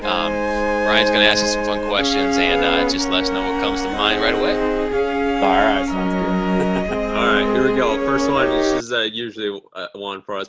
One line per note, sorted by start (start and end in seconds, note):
0.00 1.97 G#3
0.00 1.97 D#4
0.00 1.95 C5
0.00 1.93 G#5
1.93 2.44 C#4
1.93 3.92 C#4
1.93 2.93 G#4
1.93 2.92 F5
2.44 2.93 B3
2.94 3.91 A#3
2.94 3.95 A#4
2.94 4.92 F#5
3.91 4.90 C4
3.91 4.90 D#4
3.91 5.86 G#4
4.91 6.87 C#4
4.91 5.90 C#4
4.91 5.90 F5
5.86 6.86 F#3
5.86 6.85 A#4
5.86 7.86 D#5
6.86 7.84 G#3
6.86 7.86 C4
6.86 8.34 G#4
7.84 8.80 A#3
7.84 8.35 C#4
7.84 8.80 C#5
8.35 8.80 D#4
8.35 8.80 G4